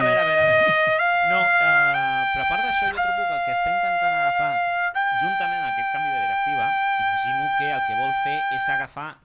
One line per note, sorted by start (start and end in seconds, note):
0.00 0.98 D#5
0.98 1.94 F5
1.94 2.92 G5
2.96 4.93 F5
4.94 8.85 G5